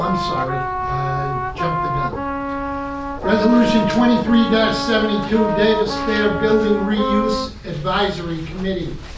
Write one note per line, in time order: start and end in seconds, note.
0.00 0.47 F4
0.47 1.55 F#4
1.58 2.11 F4
2.14 3.21 C#4
3.22 4.25 D#4
4.25 5.32 C#4
5.33 5.86 D#4
5.88 6.95 C#4
6.96 7.50 C4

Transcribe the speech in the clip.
I'm sorry, I jumped the gun. Resolution twenty-three seventy-two, Davis Thayer Building Reuse Advisory Committee